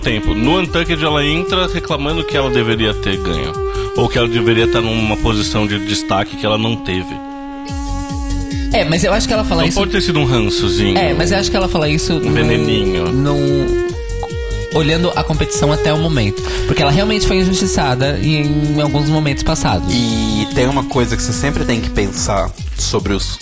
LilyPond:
\new Staff \with { instrumentName = "viola" } { \time 4/4 \tempo 4 = 86 dis'4 g'2 gis'4 | g'2 f'4 dis'4~ | dis'4 cis'2.~ | cis'4 c'4 f'2~ |
f'4 fis'2 f'4 | ais'2 gis'4 fis'4~ | fis'2 dis'2 | cis'2 b2 | }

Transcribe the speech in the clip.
tempo, no Untucked ela entra reclamando que ela deveria ter ganho. Ou que ela deveria estar numa posição de destaque que ela não teve. É, mas eu acho que ela fala Então isso. pode ter sido um rançozinho. É, mas eu acho que ela fala isso num- veneninho. num- olhando a competição até o momento. Porque ela realmente foi injustiçada em, em alguns momentos passados. E tem uma coisa que você sempre tem que pensar sobre os,